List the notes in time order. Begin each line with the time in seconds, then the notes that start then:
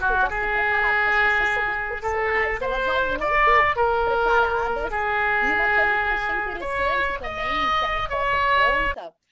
0.00 F#4
0.29 G#4
2.02 A4
2.60 C5
3.20 D5
3.76 A#4
4.91 G#4
6.60 C#5
7.23 D#5
8.09 C#5